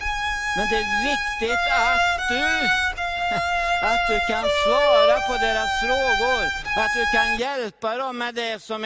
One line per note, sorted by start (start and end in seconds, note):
0.00 1.47 G#5
1.47 2.18 F5
2.18 2.92 F#5
2.97 4.42 F5
4.42 5.15 D5
5.15 6.64 G5
6.64 7.38 G#5